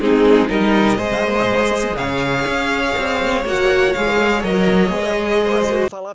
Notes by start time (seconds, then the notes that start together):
0.00 G#3 C4 D#4 G#4
0.48 G3 D#4 A#4 D#5
0.97 G#3 G#4 C5
1.95 C#3 C#5 F5
2.46 C#4
2.97 C4
3.44 A#3 F#4 F#5
3.93 G#3 G#4 F5
4.43 F#3 A#4 D#5
4.88 G#3 G#4
5.43 C5
5.69 F#4